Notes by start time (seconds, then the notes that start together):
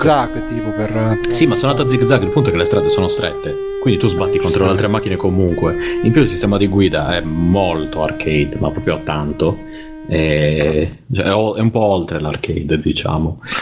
0.00 D#4
1.09 F4
1.67 G4
2.21 G#4
3.28 G4
5.49 F4
6.56 D#4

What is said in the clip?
zig zag tipo per, per- sì ma sono andato a zig zag il punto è che le strade sono strette quindi tu sbatti Eh, contro le altre macchine comunque in più il sistema di guida è molto arcade ma proprio tanto cioè, è o- è un po' oltre l'arcade diciamo